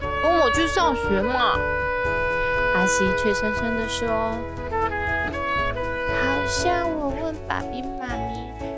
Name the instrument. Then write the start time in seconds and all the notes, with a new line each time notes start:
oboe
0.00 C#5
0.81 A#4
1.21 B4
4.71 A4
4.89 G#4
5.32 C#5
5.75 B4